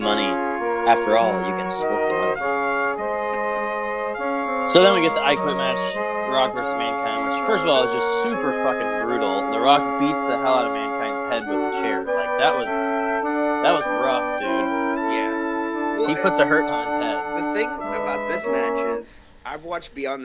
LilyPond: <<
  \new Staff \with { instrumentName = "trumpet" } { \time 4/4 \tempo 4 = 101 cis''2. dis''4 | f''4 dis''2 f''4~ | f''4 dis''2 f''4~ | f''4 fis''4 gis''4~ gis''16 f''8.~ |
f''2.~ f''16 fis''8.~ | fis''16 g''2 fis''4 g''8.~ | g''4~ g''16 a''4.~ a''16 fis''4~ | fis''2 e''2 | }
  \new Staff \with { instrumentName = "saxophone" } { \time 4/4 gis'4 ais'2~ ais'8 c''8 | cis''4 c''2 cis''4~ | cis''2 c''4 cis''4~ | cis''2~ cis''16 dis''4 cis''8.~ |
cis''2.~ cis''16 a'8.~ | a'16 d''4 e''4 d''4.~ d''16~ | d''16 c''8 ais'8 a'2~ a'8.~ | a'2 b'4 cis''4 | }
  \new Staff \with { instrumentName = "saxophone" } { \time 4/4 f'2 fis'2 | gis'1 | ais'2 gis'2~ | gis'4~ gis'16 ais'8. gis'2~ |
gis'2.~ gis'16 fis'8.~ | fis'16 b'4 a'2 d'8.~ | d'16 e'2~ e'8. d'4~ | d'2. cis'4 | }
  \new Staff \with { instrumentName = "bassoon" } { \time 4/4 cis'4 ais4 fis4 dis4 | cis4 gis2 cis'8 c'8 | ais8 gis8 fis4 gis4 cis4 | cis'8 c'8 ais4 c'4~ c'16 cis'8.~ |
cis'2.~ cis'16 d'8 cis'16~ | cis'16 b4 cis'4 d'4 b8.~ | b16 cis'2~ cis'16 d'4.~ | d'2 gis4 ais4 | }
>>